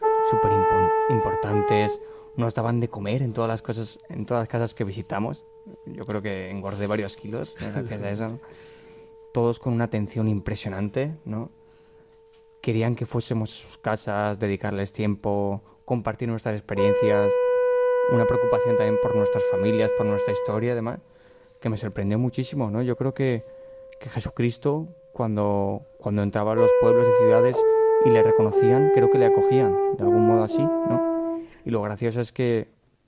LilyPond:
\new Staff \with { instrumentName = "horn" } { \time 4/4 \tempo 4 = 61 a'4. gis'8 a'2~ | a'1~ | a'1~ | a'1~ |
a'4 b'2.~ | b'4 c''2.~ | c''2. b'4 | a'4 g'4. f'8 e'4 | }